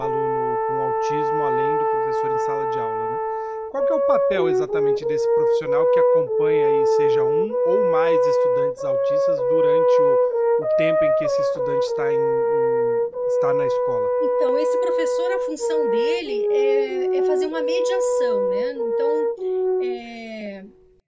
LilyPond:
\new Staff \with { instrumentName = "horn" } { \time 4/4 \tempo 4 = 96 a'1~ | a'2 cis''4 fis'8 gis'8 | ais'4 b'4 a'2 | b'2 cis''4 b'4~ |
b'8 ais'8 dis''4 cis''8 b'8 ais'4~ | ais'4 b'2.~ | b'4 ais'4 gis'4 fis'4 | b'2 ais'4 fis'4 | }